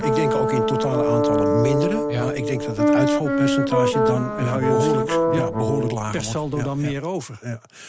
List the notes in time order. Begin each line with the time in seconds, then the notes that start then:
0.00 A3
0.89 D3
2.76 D4
3.22 C#4
3.69 B3
3.91 A3
4.13 G#3
4.60 A3
5.06 E3
5.50 A2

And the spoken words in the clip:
Ik denk ook in totale aantallen mindere. Ja. Maar ik denk dat het uitvalpercentage dan uh, behoorlijk, ja, ja, behoorlijk lager wordt. Per saldo dan meer over.